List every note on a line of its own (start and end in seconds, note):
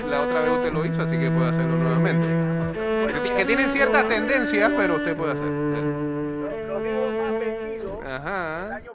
0.00 0.68 B3
0.72 2.74 E3
2.74 3.08 A3
3.11 3.44 B3
3.44 3.77 C#4
3.77 4.11 A3
4.14 5.16 D4
5.16 6.50 D3
6.50 7.87 A3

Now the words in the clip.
la otra vez usted lo hizo, así que puede hacerlo nuevamente. Bueno, Que, ti- mira, que tienen ciertas tendencias, vendidos- pero usted puede hacerlo. Los libros más vendidos Ajá. el año